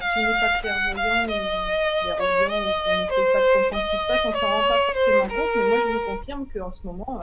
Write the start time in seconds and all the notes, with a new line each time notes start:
0.00 F5
0.63 F#5
0.96 F5
1.28 D#5
2.19 C#5
2.49 D#5
3.10 C5
3.72 D#5
4.34 C#5
4.94 C5
5.29 A#4